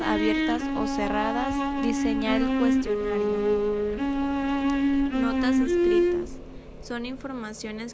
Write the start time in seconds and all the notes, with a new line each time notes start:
0.00 D#4
0.59 C#4
2.25 C4
2.84 G#3
3.98 C#4
5.10 C4
5.66 F4